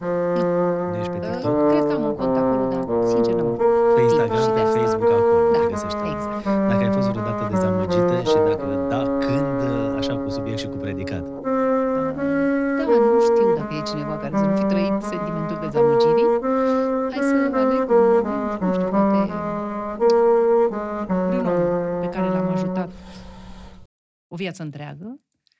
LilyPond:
\new Staff \with { instrumentName = "bassoon" } { \time 4/4 \tempo 4 = 84 f2 d4 c4 | ais,4 ais4 a4 ais4 | gis4 g4 gis8 fis8 f8 dis8 | cis1 |
c'4 cis'4 ais4 gis4 | g4 gis4 ais4 c'4 | cis'8 c'8 ais8 gis8 fis8 g8 gis4 | ais4 gis8 fis8 f4 fis4 | }